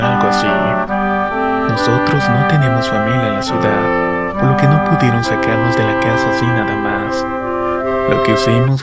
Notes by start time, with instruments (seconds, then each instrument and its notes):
0.00 bassoon G3, clarinet B3, oboe D4, flute G4
0.43 bassoon F#3, clarinet A3
0.86 bassoon G3, clarinet B3, oboe G4, flute D5
1.29 bassoon A3, clarinet C4
1.72 bassoon B3, clarinet D4
2.17 bassoon G3, clarinet B3
2.57 bassoon C4, clarinet C4, flute E5
3.46 bassoon F3, oboe A4, flute D5
4.32 bassoon G3, clarinet B3, oboe G4
5.21 bassoon C3, clarinet E4, flute C5
6.96 bassoon C4
7.40 clarinet F4, flute D5
7.78 clarinet G4, flute E5
7.85 oboe C5